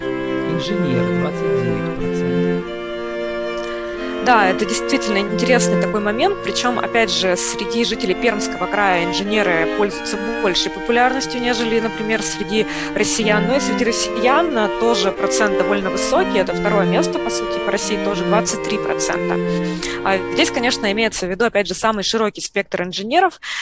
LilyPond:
<<
  \new Staff \with { instrumentName = "violin" } { \time 4/4 \tempo 4 = 91 c''2. a'4 | d''2 dis''4 cis''4 | c''4 cis''2 ais'4 | f''2 dis''4 gis''4 |
g''1 | f''4 dis''4 d''4 c''4 | dis''4 f''8 dis''8 d''4 dis''8 d''8 | c''2 ais'2 | }
  \new Staff \with { instrumentName = "violin" } { \time 4/4 e'4 f'4 g'4 f'4~ | f'1~ | f'1~ | f'4 ais'4 gis'4 ais'4~ |
ais'1 | a'8 b'8 c''4 ais'8 gis'8 g'4 | c''8 ais'8 a'4 ais'2~ | ais'4 a'4 f'2 | }
  \new Staff \with { instrumentName = "viola" } { \time 4/4 g4 a4 g8 c'4. | ais2 c'4 ais4 | a4 ais2. | c'4 d'4 dis'4 ais4 |
dis'2. d'4 | c'4 f'2 dis'8 d'8 | c'4 f'2 dis'8 f'8 | g'4 f'8 dis'8 cis'2 | }
  \new Staff \with { instrumentName = "cello" } { \time 4/4 c4 f4 e4 f4 | ais2 a4 ais4 | f4 ais,2 ais4 | a4 ais4 c'4 d'4 |
dis'4 dis2. | f8 g8 a4 ais4 c'8 ais8 | a8 g8 f4 ais8 a8 g8 f8 | dis4 f4 ais,2 | }
>>